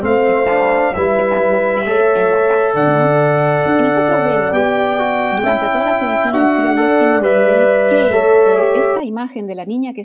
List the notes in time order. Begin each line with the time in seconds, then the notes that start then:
0.00 A3 C4 F5
0.06 C5
0.49 D4
0.94 G3 E4 B4 E5
1.84 A3 A4 C#5
2.74 D3 D5 F#5
3.65 D4
4.07 C#4
4.51 B3 G4 G5
4.98 F#4
5.43 C#4 E4 E5
6.32 D4 F#4 F#5
6.76 A4 D5
7.20 G3 B4 E5
8.10 A3 A4 C#5
8.57 G4